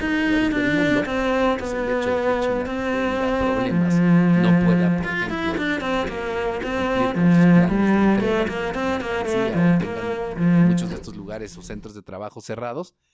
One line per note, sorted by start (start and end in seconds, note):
0.00 0.51 D#4
0.51 1.04 D4
1.05 1.58 C4
1.59 2.65 B3
2.66 3.70 C4
3.70 5.03 F3
5.03 5.30 F4
5.30 5.56 E4
5.57 5.80 D4
5.80 6.07 C4
6.07 6.61 A#3
6.63 7.15 C4
7.15 7.68 F3
7.68 8.20 G3
8.20 8.47 A3
8.47 8.74 A#3
8.74 9.00 C4
9.00 9.25 A#3
9.25 9.52 A3
9.54 9.80 F3
9.83 10.36 A#3
10.36 10.89 F3